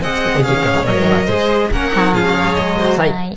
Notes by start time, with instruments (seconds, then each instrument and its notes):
0.00 cello C4, viola G#4, violin D#5 F#5
0.42 cello C#4, violin C#5 F5
0.86 cello F#3, viola A#4, violin D#5
1.25 cello G#3, viola G#4, violin C5
1.71 cello A#3, viola C#4, violin A#4 F#5
1.92 cello C4, viola D#4
2.13 cello C#4, viola F4, violin G#4 F5
2.25 viola F#4
2.32 viola G#4, violin C#5
2.53 cello G#3, violin D#5
2.77 viola F#4, violin C5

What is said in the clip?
のを作っお時てくださって、間あればぜひ見てはみてください。